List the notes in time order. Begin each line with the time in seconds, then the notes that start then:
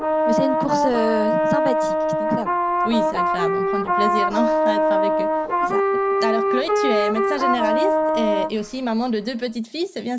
0.00 D#4
0.67 D4
0.93 D#4
2.45 F4
2.90 D#4
3.15 F4
3.38 G4
3.87 F4
4.31 D#4
5.50 F4
5.70 G4
6.67 G#4
7.15 G4
7.39 F4
7.58 D#4